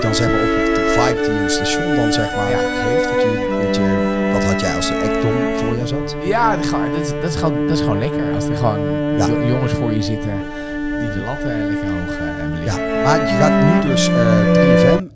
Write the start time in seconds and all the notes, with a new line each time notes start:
0.00 C#4 E4 A4 E5
1.16 D4 F#5
2.32 B3 B4
3.46 G3 E5
4.60 A3 C#4 A4
5.77 D3 D4 F#5
10.40 D4
12.69 A3 C#4
12.75 E5
13.28 G3
13.83 F3 D4 D5
14.43 B4